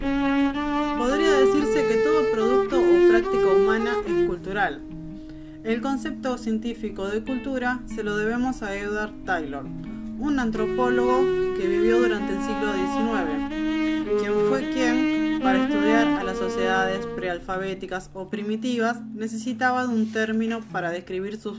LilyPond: \new Staff \with { instrumentName = "viola" } { \time 4/4 \tempo 4 = 111 cis'4 d'4 g'4 a'4~ | a'8 g'8 f'4 g'4 gis'8 f'8 | dis'1~ | dis'1~ |
dis'2.~ dis'8 fis'8~ | fis'4. f'4 cis'4.~ | cis'4 dis'4 gis4 dis'4~ | dis'8 c'8 d'4 ais2 | }